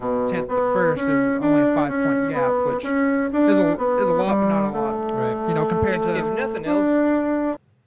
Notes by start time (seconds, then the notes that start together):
0.00 B2
0.48 B3
0.95 C#4
1.40 D4
1.88 C#4
2.32 B3
2.83 C#4
3.32 D4
3.77 B3
4.26 G3
4.72 A3
6.65 D4